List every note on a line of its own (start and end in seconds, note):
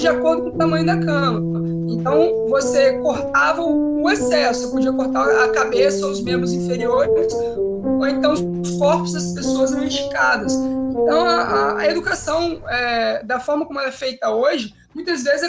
0.00 0.52 B3
0.55 2.08 E3
2.08 2.60 A3
2.61 3.14 B3
3.14 3.64 C#4
3.64 4.16 D4
4.19 4.71 B3
4.71 5.23 C4
5.23 5.73 A3
5.73 6.25 G3
6.26 6.78 F3
6.78 7.04 A#3
7.04 7.30 A3
7.31 7.55 A#3
7.55 7.81 G3
7.83 8.34 C4
8.34 9.38 F3
9.43 9.91 C4
9.91 10.43 C#4
10.43 10.94 C4
10.94 11.46 A#3
11.47 12.00 G#3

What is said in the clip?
de acordo com o tamanho da cama. Então você cortava o, o excesso, você podia cortar a cabeça ou os membros inferiores, ou então os corpos das pessoas eram esticadas. Então, a, a educação, é, da forma como ela é feita hoje, muitas vezes é